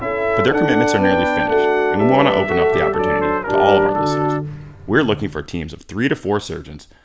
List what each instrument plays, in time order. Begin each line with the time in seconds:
0.00 tuba C#4, trombone E4, horn A4, trumpet E5
0.51 tuba D4, trombone D4, trumpet F#5
0.97 tuba B3, horn B4, trumpet G5
1.48 tuba A3, horn F#4, trumpet F#5
1.96 tuba G3, horn B4, trumpet E5
2.46 tuba A3, trombone F#4, horn A4
2.72 tuba G3, trombone G4
2.92 tuba F#3, horn D4, trombone A4, trumpet D5
3.21 trumpet C5
3.43 tuba G3, trombone D4, horn G4, trumpet A#4
3.94 tuba D3, horn F#4, trumpet A4